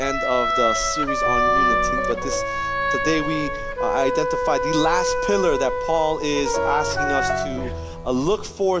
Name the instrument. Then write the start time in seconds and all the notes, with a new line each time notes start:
oboe
0.00 E5
1.06 D5
2.16 C#5
3.75 B4
6.43 A#4
6.94 F#4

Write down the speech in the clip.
end of the series on unity. But this today we uh, identify the last pillar that Paul is asking us to uh, look for,